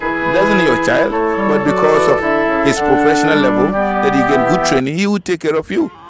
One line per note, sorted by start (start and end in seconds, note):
0.00 1.09 E3
0.00 1.65 E4
0.00 1.09 G#4
0.00 1.07 B4
1.09 1.36 A3
1.09 3.72 A4
1.09 1.65 C#5
1.36 1.64 G3
1.65 1.92 F#3
1.65 2.19 F#4
1.65 2.20 D5
1.92 2.19 E3
2.19 2.46 D3
2.19 2.74 E4
2.19 2.74 E5
2.46 2.73 C#3
2.74 3.31 D3
2.74 3.74 D4
2.74 3.29 F#5
3.31 4.28 G3
3.31 4.28 D5
3.72 4.80 B3
3.72 4.80 G4
4.28 4.80 E3
4.28 4.80 E5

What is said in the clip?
Doesn't your child, but because of his professional level, that he get good training, he will take care of you.